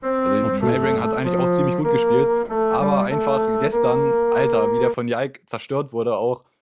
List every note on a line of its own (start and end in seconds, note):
0.02 0.60 C4
0.60 1.22 A3
1.23 1.82 F3
1.82 2.44 A#3
2.49 2.79 A3
2.79 3.09 G3
3.09 3.71 A3
3.71 4.94 A#3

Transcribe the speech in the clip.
Also oh, Mayring ja. hat eigentlich auch ziemlich gut gespielt, aber einfach gestern, Alter, wie der von Yike zerstört wurde, auch